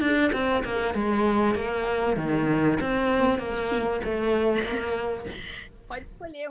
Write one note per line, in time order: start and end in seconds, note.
0.00 0.31 D4
0.32 0.63 C4
0.64 0.94 A#3
0.94 1.55 G#3
1.55 2.16 A#3
2.16 2.78 D#3
2.80 3.38 C4
3.38 4.00 A#3
4.04 4.63 A3
4.63 5.25 A#3